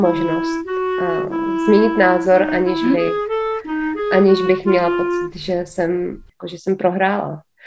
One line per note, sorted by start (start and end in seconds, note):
0.00 0.64 E4
0.64 1.28 F#4
1.28 2.27 E4
2.31 2.63 D#4
2.63 2.96 E4
2.96 3.27 G#4
3.27 3.60 A4
3.64 3.94 D#4
3.94 4.26 G#4
4.26 4.59 F#4
4.64 5.30 F4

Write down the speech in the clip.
možnost uh, změnit názor, aniž mhm. by, aniž bych měla pocit, že jsem, jako, že jsem prohrála.